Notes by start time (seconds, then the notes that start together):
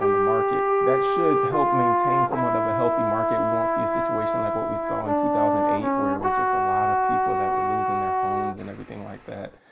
0.00 G4
1.52 F4
2.33 E4
5.05 D4
5.80 C#4
6.23 F#4